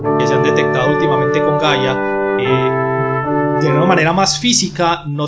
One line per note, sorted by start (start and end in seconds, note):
0.00 0.81 D3
0.00 0.82 A3
0.00 0.83 F#4
0.00 1.64 D5
0.82 1.63 F#3
0.82 2.44 D4
0.82 1.61 A4
1.61 2.44 G3
1.61 3.23 G4
1.61 2.44 B4
2.44 3.22 C3
2.44 3.23 E4
2.44 4.06 A4
3.22 4.03 D3
3.22 3.64 D4
3.22 4.08 F#4
3.64 4.05 C4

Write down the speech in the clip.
que se han detectado últimamente con Gaia, eh, de una manera más física, no